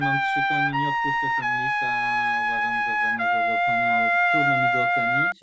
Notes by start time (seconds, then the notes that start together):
0.00 G5
0.72 A#5
1.41 G#5
3.18 F5